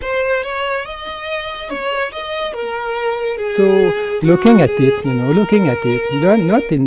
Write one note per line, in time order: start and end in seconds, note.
0.01 0.43 C5
0.43 0.85 C#5
0.85 1.69 D#5
1.69 2.11 C#5
2.11 2.53 D#5
2.53 3.37 A#4
3.37 4.21 G#4
4.23 4.66 F#4
4.66 5.03 G#4
5.03 6.72 A#4